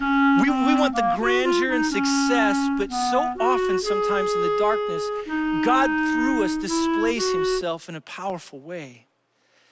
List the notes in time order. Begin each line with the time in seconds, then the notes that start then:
0.00 C#4
0.45 C4
0.92 A#3
1.20 F#4
1.42 F4
1.66 D#4
1.90 C#4
2.88 B3
3.35 F#4
3.82 G#4
5.26 D#4
6.65 E4
7.15 F#4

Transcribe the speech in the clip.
We, we want the grandeur and success, but so often, sometimes in the darkness, God through us displays himself in a powerful way.